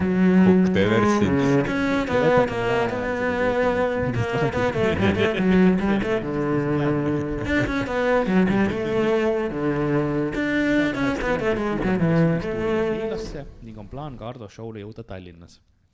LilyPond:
\new Staff \with { instrumentName = "cello" } { \time 4/4 \tempo 4 = 145 fis2 gis4 cis4 | cis'4 b4 ais4 b4~ | b2 ais4 b8 a8 | g8 a8 fis4 g8 a8 d4~ |
d2 d'8 cis'8 b4 | fis8 g8 a2 d4~ | d4 d'4. cis'8 b8 a8 | gis8 fis8 e4 a2 | }